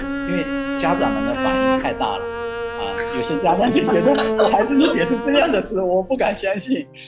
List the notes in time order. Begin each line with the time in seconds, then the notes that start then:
0.00 C#4
1.34 C4
1.81 A#3
3.64 A3
4.55 A#3